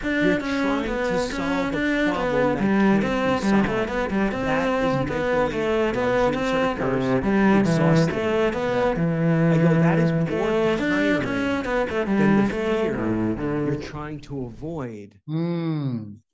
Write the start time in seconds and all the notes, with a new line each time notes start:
0.03 D4
0.40 C#4
0.86 B3
1.31 C#4
1.73 D4
2.14 B3
2.59 G3
3.01 C4
3.42 G3
3.67 A3
3.88 B3
4.10 G3
4.31 C4
5.07 B3
5.51 A3
5.94 B3
6.33 C4
6.79 C3
7.22 G3
7.64 E3
8.10 A3
8.53 B3
8.96 E3
10.29 A3
10.79 D4
11.24 C#4
11.64 B3
11.90 A3
12.06 G3
12.51 A3
12.95 A2
13.37 D3